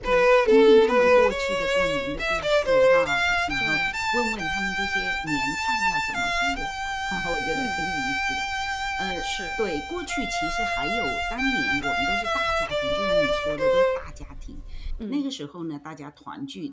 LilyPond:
\new Staff \with { instrumentName = "violin" } { \time 4/4 \tempo 4 = 137 b'4 a'4 b'4 cis''4~ | cis''4 e''8 d''8 c''4 f''4 | g''4 a''4 g''2 | a''2 f''4 g''4~ |
g''1~ | g''2. f''4~ | f''2 g''4 f''4 | e''4 d''2 c''4 | }